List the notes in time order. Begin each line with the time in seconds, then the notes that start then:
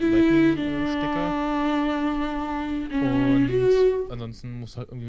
0.00 E4
0.56 D4
2.90 C#4
3.48 F#4